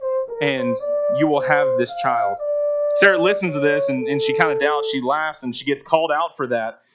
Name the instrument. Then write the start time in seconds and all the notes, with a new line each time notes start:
horn
0.00 C5
0.28 A#4
0.56 C5
0.79 D5
1.33 C5
1.87 F5
2.38 D5
3.45 C#5
3.98 A4